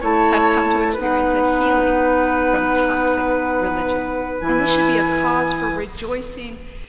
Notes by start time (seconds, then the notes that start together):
0.00 A3 E4 C#5 A5
0.93 B3 D#4 B4 F#5
4.40 E3 E4 G#5